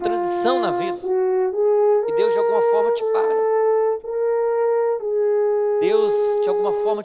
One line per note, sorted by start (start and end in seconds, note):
0.00 1.00 F4
1.02 1.52 F#4
1.52 2.02 G#4
2.02 2.99 A#4
2.99 3.99 A4
4.03 5.00 A#4
5.00 7.00 G#4